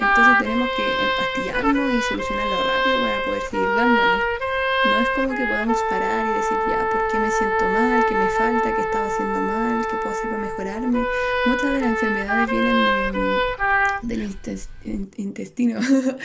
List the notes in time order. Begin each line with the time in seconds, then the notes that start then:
0.00 G4
0.44 C5
1.53 B4
1.62 A4
1.74 B4
2.18 C5
3.53 A#4
4.40 C5
5.29 G#4
5.67 A4
10.93 B4
11.80 A4
12.27 G4
12.47 C5
13.13 B4
13.58 G4